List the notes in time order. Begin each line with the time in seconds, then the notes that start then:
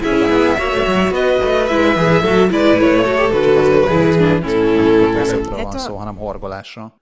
0.00 C#4 E4 G#4 E5
0.29 B3
0.57 A#3 F#4 C#5
0.71 A3
0.87 F#3
1.10 B3 B4 D#5
1.43 A3
1.66 G#3 E4 E5
1.96 E3 G#4
2.21 F#3 F#4 A4
2.50 G#3 E4 B4 D5
2.76 A3 C#5
3.03 F#4 A4
3.17 G4
3.32 D3 F#4 B4
3.87 E3 E4 G#4
4.18 D4
4.41 A2 C#4 E4 A4